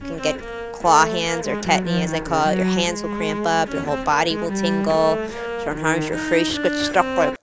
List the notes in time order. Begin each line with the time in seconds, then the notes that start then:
0.01 C#4
0.18 C4
0.39 A#3
0.84 A3
1.23 A#3
1.44 G#3
1.65 F#3
1.85 F3
2.05 D#3
2.26 C#3
2.44 F#3
2.85 G#3
3.67 C#4
3.88 C4
4.07 A#3
4.28 G#3
4.49 G3
4.92 A3
5.30 A#3
5.73 D#3
6.13 D#4
6.53 D4
6.94 C4